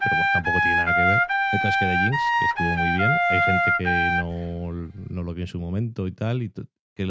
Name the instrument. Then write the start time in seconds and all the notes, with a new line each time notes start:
trumpet
0.00 G5
0.43 G#5
0.85 F5
1.28 G5
2.12 A#5
2.55 G#5
2.77 G5
2.98 F5
3.84 G5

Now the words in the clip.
pero bueno, tampoco tiene nada que ver. El caso es que de Jinx, que estuvo muy bien. Hay gente que no, no lo vio en su momento y tal, y que el